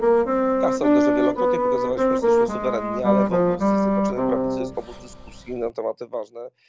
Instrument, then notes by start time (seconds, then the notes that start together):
bassoon
0.00 A#3
0.25 C4
0.81 D4
1.35 B3
1.96 C4
2.21 A#3
2.47 G#3
3.03 G3
3.29 F3
3.59 G3
4.14 C3